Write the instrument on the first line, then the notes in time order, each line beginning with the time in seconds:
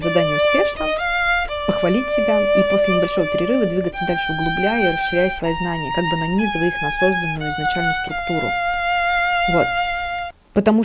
violin
0.01 D5
0.76 D#5
0.98 F5
1.48 D5
3.92 G5
5.43 A#5
6.38 G#5
7.40 F#5
8.09 F5